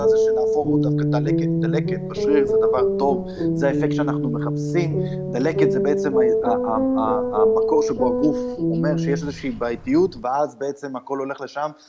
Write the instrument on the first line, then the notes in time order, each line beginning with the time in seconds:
tuba
0.00 A3
0.64 D3
1.24 E3
1.85 F#3
2.15 G#3
2.47 A3
2.76 G3
3.07 F#3
3.38 E3
3.68 D3
4.92 F#3
5.54 G3
6.12 A3
6.43 B3
6.73 C4
7.06 B3
7.34 A3
7.98 B3
8.57 E3